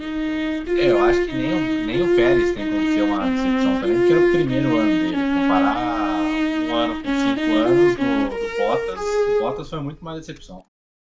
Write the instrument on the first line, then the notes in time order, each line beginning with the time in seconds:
viola
0.00 D#4
0.66 F4
1.28 D#4
1.92 F4
2.58 D#4
3.20 C4
3.83 F4
4.49 D#4
5.13 C#4
5.76 D#4
7.04 C#4
7.36 D#4
7.64 F4
7.97 C#4
8.31 A#4
8.95 G#4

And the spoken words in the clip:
né? Então, É, eu acho que nem o, nem o Pérez tem como ser uma decepção também, porque era o primeiro ano dele. Comparar um ano com cinco anos do, do Bottas, o Bottas foi muito mais decepção.